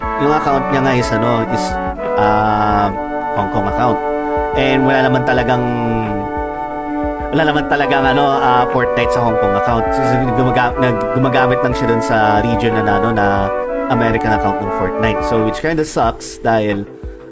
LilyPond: <<
  \new Staff \with { instrumentName = "flute" } { \time 4/4 \tempo 4 = 123 cis''4 d''4 e''4 fis''4 | e''4 cis''4 fis''2~ | fis''1~ | fis''1 |
g''4 fis''4 d''4 fis''4 | g''4 fis''4 e''4 d''4 | e''4 fis''2 d''4 | e''4 fis''4 e''8 d''4. | }
  \new Staff \with { instrumentName = "flute" } { \time 4/4 a'1 | b'4 a'2.~ | a'1~ | a'1 |
b'4 cis''4 b'4 d''4 | e''4 b'2. | a'4. b'8 cis''4 b'4~ | b'8 a'2.~ a'8 | }
  \new Staff \with { instrumentName = "trombone" } { \time 4/4 e'4 fis'4 e'4 d'8 cis'8 | b4 e'4 d'2~ | d'1~ | d'1~ |
d'4 cis'4 fis'4 b'4 | a'4 fis'4 g'4 fis'4 | e'4 d'4 cis'4 fis'4 | e'4 d'4 cis'4 fis'4 | }
  \new Staff \with { instrumentName = "bassoon" } { \time 4/4 a4 fis4 cis4 fis4 | gis4 a4 d2~ | d1~ | d2 d'4 cis'4 |
b4 ais4 b2 | cis'4 dis'4 e'4 b4 | cis'4 d'4 ais4 b4 | cis'4 d'4 a4 d4 | }
>>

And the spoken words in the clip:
yung account niya nga is ano is uh, Hong Kong account. And wala naman talagang wala naman talagang ano uh, Fortnite sa Hong Kong account. So, gumaga- gumagamit lang siya dun sa region na ano na American account ng Fortnite. So which kind of sucks dahil